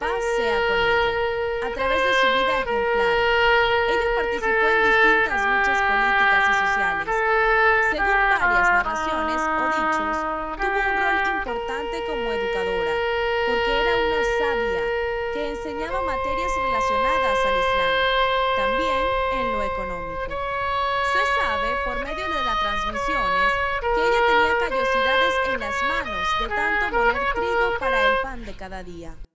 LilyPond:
\new Staff \with { instrumentName = "oboe" } { \time 4/4 \tempo 4 = 68 ais'2 c''4 ais'4~ | ais'4 a'4 g'2 | a'4 g'8 f'8 dis'2 | g'4 ais'2.~ |
ais'2 c''2~ | c''2. cis''4~ | cis''4 dis''4 cis''4 ais'4 | c''4 cis''8 dis''8 gis'8 ais'16 cis''16 ais'8 c''8 | }